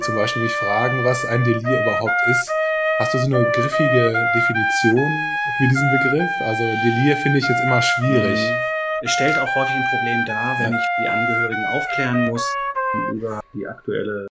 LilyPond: \new Staff \with { instrumentName = "trumpet" } { \time 4/4 \tempo 4 = 146 d''1 | dis''4 f''4 dis''2 | d''4 dis''4 f''4 g''4 | gis''2 f''4 g''4~ |
g''2 f''4. dis''8~ | dis''2 f''4 g''4~ | g''4 gis''4 f''2 | fis''4 f''8 dis''8 cis''4 c''4 | }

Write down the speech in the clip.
zum Beispiel mich fragen, was ein Delir überhaupt ist. Hast du so eine griffige Definition für diesen Begriff? Also Delir finde ich jetzt immer schwierig. Mhm. Es stellt auch häufig ein Problem dar, wenn ja. ich die Angehörigen aufklären muss über die aktuelle